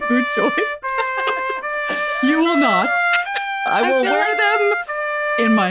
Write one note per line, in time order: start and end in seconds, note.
0.00 0.80 D5
0.83 1.62 C5
1.62 2.43 D5
2.44 2.83 E5
2.83 3.24 F5
3.25 4.04 G5
4.04 4.85 F5
4.87 5.68 D5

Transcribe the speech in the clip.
boot joy. you will not. I I will feel wear like- them in my